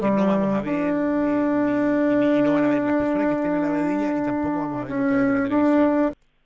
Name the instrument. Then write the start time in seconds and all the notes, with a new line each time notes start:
bassoon
0.00 G3
0.64 D4
4.88 C#4
5.49 D4